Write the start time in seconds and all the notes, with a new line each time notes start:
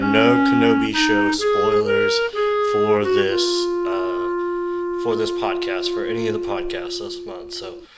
0.00 C#4
0.91 D#4
1.38 G#4
1.84 A#4
2.33 G#4
3.01 F#4
3.24 F4